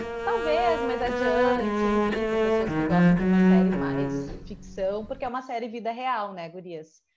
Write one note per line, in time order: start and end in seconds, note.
0.00 1.06 A#3
1.07 1.59 B3
1.59 2.12 G#3
2.14 2.67 A3
2.67 2.90 D#3
2.90 3.16 F3
3.19 3.72 F#3
3.74 4.27 C#3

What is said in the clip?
Talvez mais adiante, enfim, tem pessoas que gostam de uma série mais ficção, porque é uma série vida real, né, gurias?